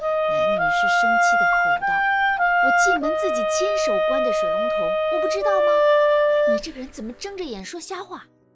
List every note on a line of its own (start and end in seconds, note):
0.00 0.58 D#5
0.58 1.78 F5
1.80 2.37 G5
2.37 2.97 F5
3.01 5.40 D#5
5.40 6.60 D5